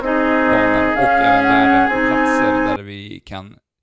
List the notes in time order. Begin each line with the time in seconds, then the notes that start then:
0.00 C4 D#4 G#4 D#5
0.95 C#4 F5
1.42 F#5
1.86 C4 D#4 G#5